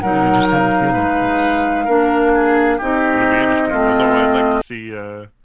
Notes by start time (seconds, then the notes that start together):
0.00 F#3 D#4 A#4 F#5
0.50 F5
0.92 G#3 B4
1.84 A#3 D4 A#4
2.34 G#4
2.77 C4 D#4 G4 D#5
3.68 A3 C4 F4